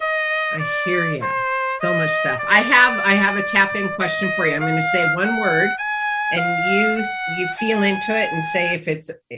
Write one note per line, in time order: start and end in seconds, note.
0.00 0.59 D#5
0.59 1.18 D5
1.21 1.80 C5
1.80 2.38 D#5
2.38 3.99 D5
3.99 4.59 D#5
4.60 5.19 F5
5.23 5.78 F#5
5.78 6.36 G#5
6.36 6.96 F5
6.96 7.56 F#5
7.57 8.75 G#5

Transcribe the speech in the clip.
I hear ya. So much stuff. I have I have a tap in question for you. I'm going to say one word and you you feel into it and say if it's